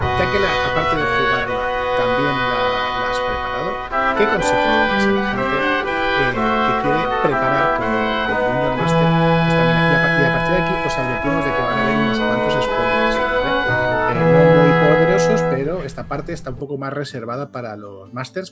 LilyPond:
<<
  \new Staff \with { instrumentName = "oboe" } { \time 4/4 \tempo 4 = 123 dis''4. e''8 fis''4 dis''4~ | dis''1 | e''8 fis''8 g''4. fis''8 e''8 fis''8 | g''4 e''4 dis''4 e''4 |
fis''2 gis''2~ | gis''1 | fis''2 gis''4 fis''4~ | fis''4 e''2. | }
  \new Staff \with { instrumentName = "oboe" } { \time 4/4 b'2 cis''4 b'4~ | b'1 | g'8 a'8 b'2 c''4 | b'4 c''4 b'8 a'8 g'4 |
c''4 b'2.~ | b'2. cis''4~ | cis''4 b'2.~ | b'8 a'8 gis'2. | }
  \new Staff \with { instrumentName = "trombone" } { \time 4/4 fis'1~ | fis'1 | e'4 d'4 g'2~ | g'4 fis'2 e'4~ |
e'4 dis'4 e'2~ | e'1~ | e'4 dis'4 e'4. cis'8 | dis'4 b2. | }
  \new Staff \with { instrumentName = "double bass" } { \time 4/4 b,4 b4 ais4 b4~ | b1 | c'4 b8 a8 g4 c'8 d'8 | e'4 a4 b4 c'8 b8 |
a4 b4 e2~ | e2 e'8 dis'8 cis'8 b8 | a2 gis8 a8 b4 | b,4 e2. | }
>>